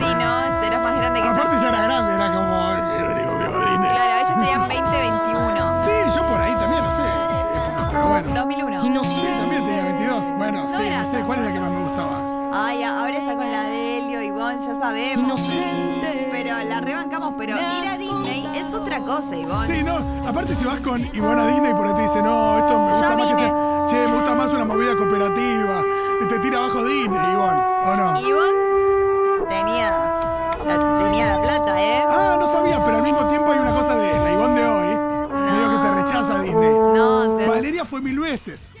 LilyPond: \new Staff \with { instrumentName = "trombone" } { \time 4/4 \tempo 4 = 51 e'2. fis'4 | e'2~ e'8. d'16 cis'4~ | cis'1~ | cis'1~ |
cis'2 d'2~ | d'4 g'2 fis'4 | g'4 e'4 d'2~ | d'2 cis'4 a4 | }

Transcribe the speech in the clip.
Sí, no, eras más grande que Aparte ya era grande, era como... eh, Digo. Claro, ellas tenían 20, 21. Sí, yo por ahí también, no sé. épocas, pero bueno. 2001. Sí, también tenía 22. Bueno, No sí, no sé, ¿cuál es la que más me gustaba? Ay, ahora está con la Delio y Ivonne, ya sabemos. Inocente. Pero la rebancamos, pero ir a Disney es otra cosa, Ivonne. Sí, no. Aparte, si vas con Ivona Disney por ahí te dice, no, esto me gusta Ya más que vine. sea. Che, me gusta más una movida cooperativa. Y te tira abajo Disney, Ivonne. ¿O no? Ivonne tenía la, tenía la plata, ¿eh? Ah, no sabía, pero al mismo tiempo hay una cosa de la Ivonne de hoy. No. Medio que te rechaza Disney. No, te... Valeria fue mil veces.